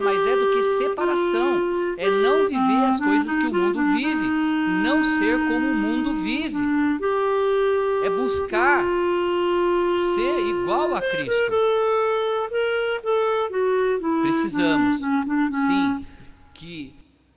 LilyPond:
\new Staff \with { instrumentName = "clarinet" } { \time 4/4 \tempo 4 = 120 g'2 f'2 | g'4 c'4 d'8 dis'8 f'8 d'8 | dis'1~ | dis'4 d'4 g'2~ |
g'4 f'2.~ | f'2 c''8 ais'8 a'4~ | a'4 ais'4 a'4 fis'4 | e'4 d'4 cis'8 d'8 cis'4 | }